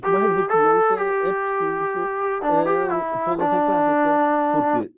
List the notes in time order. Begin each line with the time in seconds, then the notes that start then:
0.03 G4
0.49 A4
0.97 G4
2.42 D4
2.65 G4
2.90 E4
3.39 D4